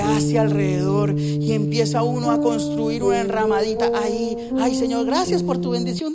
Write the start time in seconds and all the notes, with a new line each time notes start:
0.00 D3
2.22 D4
3.01 G3
3.38 A3
3.76 A#3
4.49 C4
5.25 F3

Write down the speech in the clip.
hace alrededor y empieza uno a construir una enramadita ahí. Ay Señor, gracias por tu bendición,